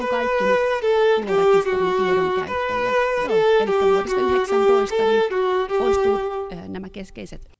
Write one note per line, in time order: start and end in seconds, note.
0.00 0.81 B4
0.81 1.22 A4
1.28 1.65 G4
1.65 2.46 F#4
2.47 3.28 B4
3.28 3.66 A4
3.66 4.07 G4
4.07 4.47 F#4
4.47 4.88 G4
4.90 5.30 A4
5.30 5.68 F#4
5.68 6.49 G4